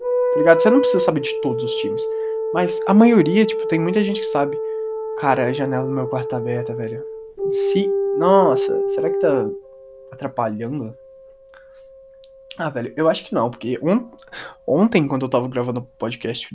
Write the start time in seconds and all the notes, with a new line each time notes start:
0.00 B4
1.13 A4
7.37 G4
9.62 C5